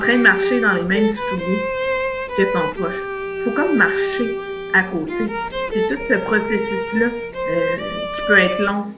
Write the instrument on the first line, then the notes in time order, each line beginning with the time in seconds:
violin
0.00 G4
0.92 A4
1.15 B4
1.38 C5
2.28 B4
2.75 G4
5.08 F4
5.27 A#4
5.51 C5
5.70 A4
5.95 A#4
7.33 C5
7.78 D5